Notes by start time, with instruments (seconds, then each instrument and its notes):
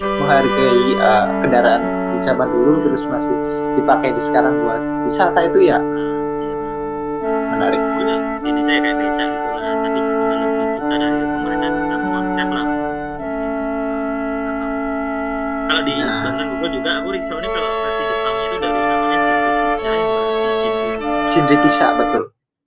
0.00 bassoon G3, clarinet G4, oboe B4, flute D5
1.19 clarinet C#4, oboe A4, flute E5
1.80 bassoon F#3
2.40 bassoon E3, clarinet D4, flute F#5
3.00 bassoon D3
7.20 bassoon A3, clarinet C#4, flute E5
8.40 clarinet D4, bassoon D4, flute F#5
9.58 bassoon A3, clarinet C#4, flute E5
10.78 bassoon D3, clarinet D4, flute F#5
11.39 bassoon E3
12.01 bassoon F#3
12.61 bassoon D3
13.18 bassoon A3, clarinet C#4, flute E5
17.41 clarinet A4, oboe C#5
18.58 bassoon D4, oboe D5, flute F5
19.77 bassoon A3, oboe C#5, flute E5
20.99 bassoon D4, oboe D5, flute F5